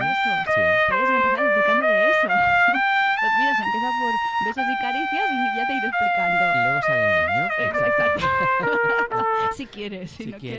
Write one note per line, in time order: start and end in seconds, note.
0.00 0.45 G5
0.46 0.91 D#5
0.91 1.36 C5
1.37 1.81 D5
1.81 2.27 D#5
2.28 2.74 F5
2.74 3.17 G5
3.17 3.62 A5
3.62 4.53 A#5
4.57 5.92 G5
5.92 6.82 F5
6.82 7.27 D#5
7.27 7.49 F5
7.49 7.72 D#5
7.73 8.18 D5
8.21 8.62 C5
8.62 9.07 A#4
9.11 9.56 A4